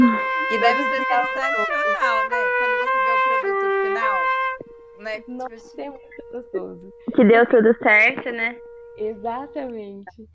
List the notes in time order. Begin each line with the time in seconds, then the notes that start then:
0.00 C5
1.41 E5
1.69 D5
2.00 C5
2.30 B4
2.85 C5
3.43 G4
4.01 C5
4.58 A#4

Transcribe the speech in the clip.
E deve ser sensacional, né? Quando você vê o produto final, né? Nossa, tipo, é muito gostoso. Que deu tudo certo, né? Exatamente.